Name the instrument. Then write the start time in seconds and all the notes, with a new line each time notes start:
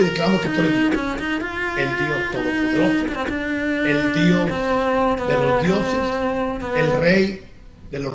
cello
0.00 A#4
0.45 D#4
0.95 C#4
1.19 D#4
1.40 F4
2.35 D#4
3.08 D4
3.15 C4
3.28 D4
4.49 C4
5.18 B3
5.66 C4
6.60 B3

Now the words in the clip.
y declarando que tú eres Dios, el Dios todopoderoso, el Dios de los dioses, el Rey de los